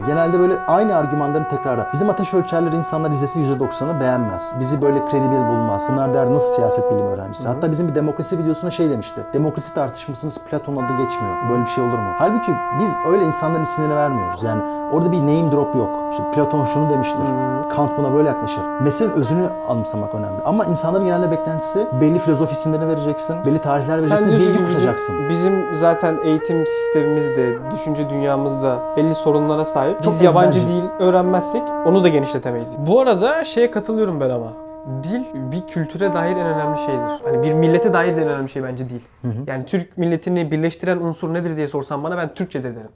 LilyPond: \new Staff \with { instrumentName = "trombone" } { \time 4/4 \tempo 4 = 50 fis'2. e'4 | d'4 b4 e'2~ | e'4 f'2. | d'1 |
dis'1 | gis'2 ais'4 dis'4~ | dis'2 d'4 dis'4~ | dis'2 d'4 ais4 | }